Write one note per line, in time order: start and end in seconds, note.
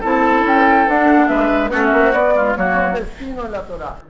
0.00 0.43 C4
0.00 0.87 E4
0.00 1.27 A4
0.00 0.45 A5
0.43 0.85 C#4
0.43 0.88 G5
0.88 1.29 D4
0.88 1.70 D4
0.88 1.27 F#5
1.27 1.71 G#3
1.27 1.70 B4
1.27 1.70 E5
1.70 1.92 A3
1.70 2.12 C#4
1.70 2.33 F#4
1.70 1.83 F#5
1.85 2.12 E5
1.92 2.12 A#3
2.12 2.55 B3
2.12 2.35 B3
2.12 2.54 D5
2.35 2.55 G#3
2.35 2.56 F4
2.55 2.99 F#3
2.55 2.98 A#3
2.55 3.01 F#4
2.55 2.98 C#5